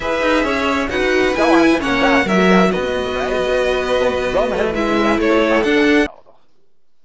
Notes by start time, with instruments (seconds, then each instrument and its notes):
0.00 cello E4, viola G#4, violin B4 E5
0.22 cello D#4
0.43 cello C#4, violin C#5
0.88 cello D#4, viola F#4, violin B4 F#5
1.35 cello E4, viola E4, violin G#5
1.78 cello A#3, viola C#4, violin C#5 F#5
2.24 cello F#3, viola F#4, violin A#4 E5
2.71 cello B3, violin B4 D#5
4.53 cello A3
4.74 cello G#3, viola E4, violin E5
5.18 cello A3, violin A4 C#5
5.63 cello D4, viola D4, violin F#5